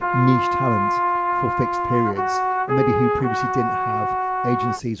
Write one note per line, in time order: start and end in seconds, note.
0.00 2.15 F4
2.16 2.68 F#4
2.68 3.21 G#4
3.23 4.79 F#4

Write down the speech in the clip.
niche talent for fixed periods, and maybe who previously didn't have agencies